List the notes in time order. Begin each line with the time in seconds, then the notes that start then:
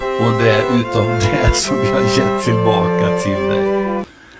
0.00 C4 G4 C5 E5
0.40 B3
0.80 A3 F4 F5
1.20 B4
1.62 G3 G4 C5 E5
2.42 F3 A4 D5
3.23 G3 G4
3.62 B4
3.85 F4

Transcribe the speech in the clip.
och det är utav det som vi har gett tillbaka till dig.